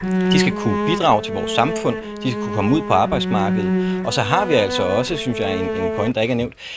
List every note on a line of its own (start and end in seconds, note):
0.01 0.49 F#3
0.49 1.00 G#3
1.04 2.02 A3
2.02 3.03 G#3
3.03 4.04 F#3
4.04 5.06 B3
5.09 6.11 A3